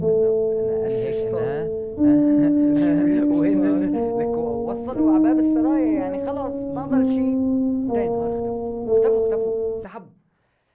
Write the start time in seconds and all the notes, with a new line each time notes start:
0.00 A3
1.97 D4
3.93 A#3
4.94 D#4
5.93 C#4
6.89 C4
7.88 A#3
8.86 A3